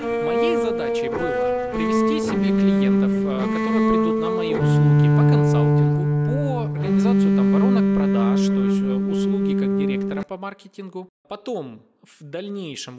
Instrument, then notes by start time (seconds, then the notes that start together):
double bass
0.00 A#3
1.17 B3
1.72 A3
2.30 G3
3.42 A3
4.57 D3
6.83 G3